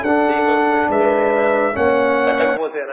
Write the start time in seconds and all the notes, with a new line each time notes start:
0.00 D4 A4 F#5
0.07 D4
0.88 G#3 B4 E5
1.72 A#3 C#4 C#5 F#5